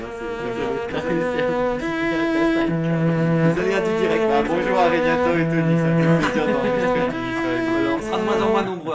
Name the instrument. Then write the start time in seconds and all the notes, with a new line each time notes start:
cello
0.00 A#3
0.91 B3
1.80 E4
2.68 E3
3.57 A3
4.46 B3
5.33 E3
6.23 B3
7.10 E4
7.99 A3